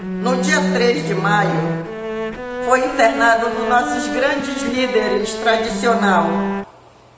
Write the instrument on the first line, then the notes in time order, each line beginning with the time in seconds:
cello
0.00 F#3
0.93 E3
1.85 A3
2.35 B3
2.84 C#4
3.32 A3
3.78 D4
4.28 C#4
4.74 B3
5.20 A3
5.69 G3